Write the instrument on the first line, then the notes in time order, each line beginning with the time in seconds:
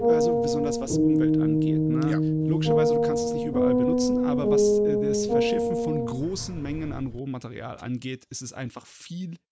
tuba
0.00 A#3
0.90 D#3
2.64 A#3
3.53 B3
4.42 G#3
5.29 A#3